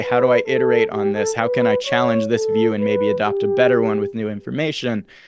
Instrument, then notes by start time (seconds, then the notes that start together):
horn
0.00 B4
0.44 A4
0.92 G4
1.14 A4
1.38 B4
1.83 C#5
2.32 A4
2.77 B4
3.22 G4